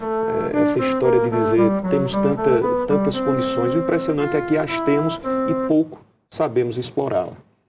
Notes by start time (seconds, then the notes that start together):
0.00 A3
0.51 D4
0.78 C4
1.02 A#3
1.31 A3
1.56 G3
1.83 F#3
2.12 G3
2.35 A3
2.60 B3
2.88 G3
3.12 C4
4.17 F4
4.67 E4
5.23 C4